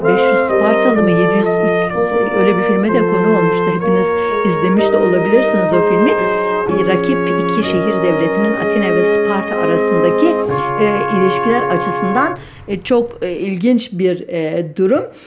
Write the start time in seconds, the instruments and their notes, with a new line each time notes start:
0.00 tuba A3, trombone C4, horn C5, trumpet F5
0.48 tuba G3, horn A#4, trumpet D#5
0.94 tuba F3, trombone F4, horn A4, trumpet D5
1.44 trumpet D#5
1.89 tuba A#3, horn A#4, trumpet D5
2.85 tuba F3, horn A4, trumpet C5
3.79 tuba A#3, horn A#4, trumpet C#5
4.29 tuba G#3
4.74 tuba G3, trombone D#4, trumpet D#5
5.69 tuba G#3, horn G#4, trumpet C5
6.17 tuba F#3
6.67 tuba F3, trombone C#4, trumpet C#5
7.62 tuba F#3, horn A#4, trumpet D#5
8.56 tuba G#3, horn G#4
9.52 trombone C4
10.48 tuba C#3, trombone F4, trumpet C#5